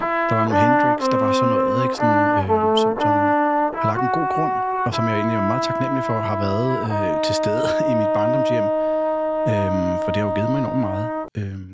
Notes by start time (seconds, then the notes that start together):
0.00 E4
0.50 D4
0.99 C4
1.98 D4
2.46 A3
2.99 D4
3.73 E4
3.95 F#4
4.92 E4
6.90 D#4